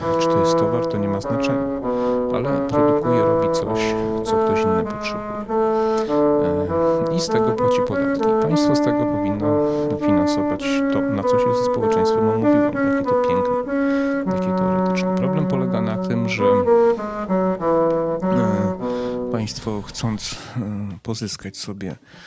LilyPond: \new Staff \with { instrumentName = "bassoon" } { \time 4/4 \tempo 4 = 99 e2 cis4 b,4 | cis8 d8 e4 a,4 a4 | gis4 a4 d4 e4 | a8 b8 cis'8 a8 d'4. d8~ |
d8 d'4 cis'4 b4 a8~ | a8 d'8 cis'8 b4 cis'4 fis8~ | fis2. b8 ais8 | gis8 fis8 e4 fis4 b,4 | }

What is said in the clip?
czy to jest towar, to nie ma znaczenia, ale produkuje, robi coś, co ktoś inny potrzebuje i z tego płaci podatki. Państwo z tego powinno finansować to, na co się ze społeczeństwem omówiło. Nie? Jakie to piękne, jakie teoretyczne. Problem polega na tym, że e, państwo chcąc e, pozyskać sobie